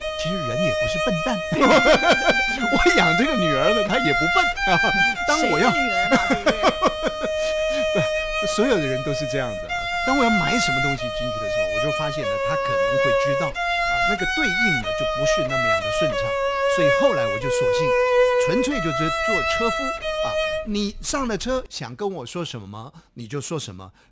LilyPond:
\new Staff \with { instrumentName = "violin" } { \time 4/4 \tempo 4 = 93 dis''2~ dis''8 f''8 g''4 | f''4 dis''4 f''4 g''4 | f''2 dis''2~ | dis''2. f''4~ |
f''4 dis''2 cis''4~ | cis''4 f''4 fis''4 dis''4 | e''8 dis''8 cis''2 b'4~ | b'4 e''2 dis''4 | }